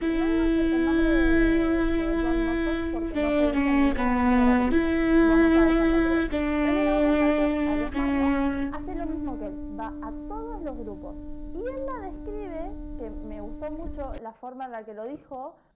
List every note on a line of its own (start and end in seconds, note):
0.01 3.14 E4
3.14 3.53 D4
3.53 3.93 C#4
3.97 4.71 B3
4.71 6.29 E4
6.31 7.89 D4
7.93 8.70 C#4
8.70 14.18 D4